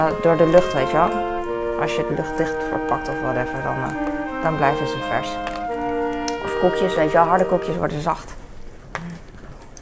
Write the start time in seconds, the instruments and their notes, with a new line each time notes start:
0.00 bassoon G#3, clarinet G#4, oboe C5, flute D#5
0.39 clarinet F#4
0.72 bassoon A3, clarinet F4, flute F5
1.42 bassoon A#3, oboe A#4, flute D5
2.13 bassoon D#3, clarinet D#4, flute G5
3.54 bassoon D#4
3.93 bassoon D4
4.25 bassoon C4, oboe C5
4.62 bassoon A#3
4.98 bassoon G#3, flute F5
5.66 bassoon A#3, clarinet D4, oboe A#4
6.39 bassoon D#3, clarinet G4, flute D#5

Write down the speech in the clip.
door de lucht, weet je wel. Als je het luchtdicht verpakt of whatever, dan dan blijven ze vers. Of koekjes, weet je wel, harde koekjes worden zacht.